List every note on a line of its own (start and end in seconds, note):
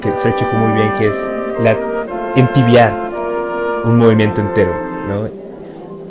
0.00 0.51 B3
0.00 2.06 G4
0.00 1.53 D5
0.00 1.03 G5
0.51 1.03 G3
1.03 1.54 C4
1.03 2.06 D#5
1.53 2.06 A#3
1.53 1.79 C5
1.79 2.05 A#4
2.06 3.12 A3
2.06 4.65 F4
2.06 3.10 C5
2.06 3.11 F5
3.11 4.14 A#3
3.11 4.16 A#4
3.11 4.12 D5
4.12 5.17 F3
4.12 5.17 A4
4.12 5.15 C5
4.67 5.17 D#4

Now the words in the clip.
que Sergio dijo muy bien, que es la entibiar un movimiento entero, ¿no?